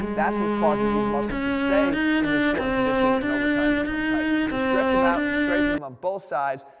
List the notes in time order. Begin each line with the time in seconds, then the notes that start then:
0.00 G#3
1.30 C#4
1.93 D#4
2.24 D4
2.57 C4
3.21 D4
3.85 D#4
4.50 C4
5.14 D4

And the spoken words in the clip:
That's what's causing these muscles to stay in this shortened position and over time become tight. So stretch them out, strengthen them on both sides,